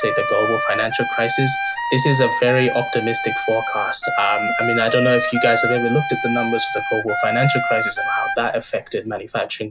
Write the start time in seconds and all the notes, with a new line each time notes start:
0.00 D5
0.90 G5
1.76 A#5
2.45 G#5
2.66 G5
4.02 F5
4.87 D#5
5.34 F5
5.75 G5
7.07 F5
7.95 G5